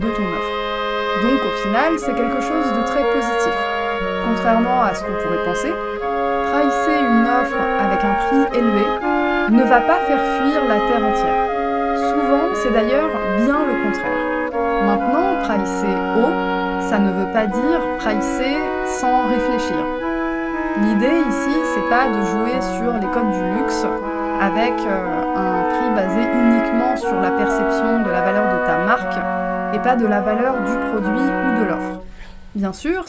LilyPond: <<
  \new Staff \with { instrumentName = "flute" } { \time 4/4 \tempo 4 = 60 dis''2 f''2 | dis''2 f''4. g''8~ | g''8 gis''4 g''4 gis''8 g''8 f''8~ | f''8 dis''4 cis''4 f''4 fis''8~ |
fis''1 | gis''2 fis''2 | gis''4 fis''4 e''4 fis''8 e''8 | dis''4 cis''4 b'2 | }
  \new Staff \with { instrumentName = "oboe" } { \time 4/4 c''2 cis''2~ | cis''4 c''4 cis''2~ | cis''8 dis''8 f''8 dis''2~ dis''8 | cis''4 c''8 gis'4 cis''8 b'8 ais'8~ |
ais'4. b'2~ b'8~ | b'4 cis''2 b'4~ | b'4. a'8 gis'4 fis'4~ | fis'2~ fis'8 f'8 fis'4 | }
  \new Staff \with { instrumentName = "clarinet" } { \time 4/4 gis'2. ais'4~ | ais'4 gis'2~ gis'8 ais'8~ | ais'8 gis'8 f'8 ais'4 gis'4.~ | gis'4. f'8 dis'8 cis'4.~ |
cis'4. dis'8 e'8 fis'8 dis'4 | e'2. dis'4 | e'4 dis'4 e'4 cis'4 | b4 ais4 b8 cis'8 dis'4 | }
  \new Staff \with { instrumentName = "bassoon" } { \time 4/4 gis2 cis'8 c'8 ais8 gis8 | fis4 gis4 cis4 cis'8 c'8 | ais8 c'8 d'8 dis'8 cis'8 c'4 cis'8~ | cis'8 gis4 cis'8 b8 ais8 gis8 fis8~ |
fis4. b8 cis'8 dis'8 b4 | e'8 dis'8 cis'8 b8 a8 fis8 b8 a8 | gis8 a8 b4 cis'4 ais4 | b4 fis4 gis4 fis4 | }
>>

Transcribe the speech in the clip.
de ton offre. Donc au final, c'est quelque chose de très positif. Contrairement à ce qu'on pourrait penser, pricer une offre avec un prix élevé ne va pas faire fuir la terre entière. Souvent, c'est d'ailleurs bien le contraire. Maintenant, pricer haut, ça ne veut pas dire pricer sans réfléchir. L'idée ici, c'est pas de jouer sur les codes du luxe avec euh, un prix basé uniquement sur la perception de la valeur de ta marque et pas de la valeur du produit ou de l'offre. Bien sûr,